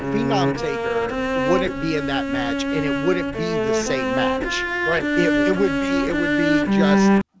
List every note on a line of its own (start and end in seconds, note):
0.00 0.55 C#3
0.55 1.09 A#3
1.09 1.65 C4
1.67 3.33 C#4
3.33 3.85 A3
3.85 4.41 C4
4.44 4.99 F4
5.01 5.54 D4
5.54 6.10 C#4
6.11 6.66 D4
6.66 7.21 G3